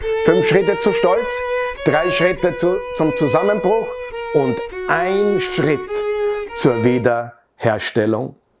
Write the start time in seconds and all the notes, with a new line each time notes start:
0.02 A4
0.59 A#4
1.16 B4
1.76 C#5
2.38 B4
4.10 A#4
4.71 F#4
5.87 G#4
6.48 A#4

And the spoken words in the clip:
Fünf Schritte zu Stolz, drei Schritte zu, zum Zusammenbruch und ein Schritt zur Wiederherstellung.